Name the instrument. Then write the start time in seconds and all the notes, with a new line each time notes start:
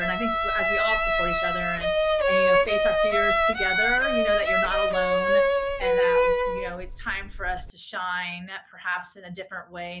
violin
0.00 E5
1.80 D#5
2.21 C#5
2.67 D#5
3.11 E5
3.54 F#5
4.01 D#5
4.45 E5
4.70 D#5
4.93 C#5
5.80 B4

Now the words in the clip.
And i think as we all support each other and and you know face our fears together you know that you're not alone and that you know it's time for us to shine perhaps in a different way